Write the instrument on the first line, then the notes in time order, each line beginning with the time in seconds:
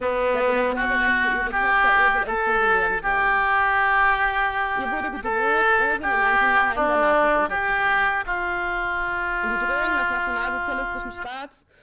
oboe
0.00 B3
0.75 F#4
1.51 G4
2.27 A4
3.02 G4
5.23 A4
6.02 G4
6.75 D4
7.49 G4
8.26 F4